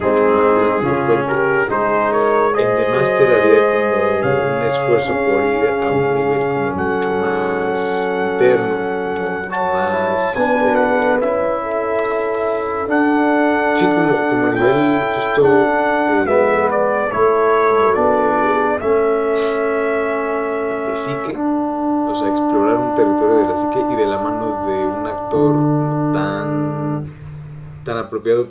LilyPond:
<<
  \new Staff \with { instrumentName = "trumpet" } { \time 4/4 \tempo 4 = 71 gis'4. ais'8 c''8 cis''8 dis''4~ | dis''4 f''2. | fis''2.~ fis''16 a''8.~ | a''16 gis''8 fis''8 e''2 fis''8.~ |
fis''4~ fis''16 g''4 fis''4 e''8 d''16~ | d''16 cis''4 d''4 e''4.~ e''16~ | e''4~ e''16 fis''2~ fis''8.~ | fis''1 | }
  \new Staff \with { instrumentName = "horn" } { \time 4/4 dis'4 f'8 g'8 gis'8 ais'8 c''4~ | c''4 cis''4 gis'2 | a'2.~ a'16 cis''8.~ | cis''16 b'4. a'2~ a'16~ |
a'2.~ a'16 b'8.~ | b'16 a'4. gis'8 a'4.~ a'16~ | a'1~ | a'1 | }
  \new Staff \with { instrumentName = "trombone" } { \time 4/4 c'4 cis'4 dis'4 gis'4~ | gis'2 cis'2~ | cis'2.~ cis'16 fis'8 e'16~ | e'16 d'4 e'2 d'8.~ |
d'4~ d'16 e'4 d'4 b8.~ | b16 e'4 d'4 cis'4.~ cis'16~ | cis'4~ cis'16 d'2~ d'8.~ | d'1 | }
  \new Staff \with { instrumentName = "tuba" } { \time 4/4 gis4 cis4 gis4. fis8 | gis4 cis4 cis'4 cis4 | fis1~ | fis16 b4 cis'2 d'8.~ |
d'4~ d'16 cis'4 d'4 gis8.~ | gis16 a4 b4 a4.~ a16~ | a4~ a16 d'2~ d'8.~ | d'2 d2 | }
>>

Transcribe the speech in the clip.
mucho más grandilocuente, en The Master había como un esfuerzo por ir a un nivel como mucho más interno, como mucho más... Eh, sí, como, como a nivel justo... Eh, como de de psique, o sea, explorar un territorio de la psique y de la mano de un actor como tan tan apropiado